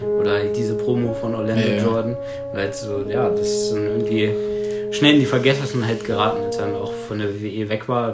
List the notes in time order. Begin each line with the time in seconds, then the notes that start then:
0.00 G#3
1.02 C#4
3.03 G#3
6.09 A#3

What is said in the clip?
oder diese Promo von Orlando ja, Jordan. Und jetzt so, ja, das ist dann irgendwie schnell in die Vergessenheit geraten, als er dann auch von der WWE weg war.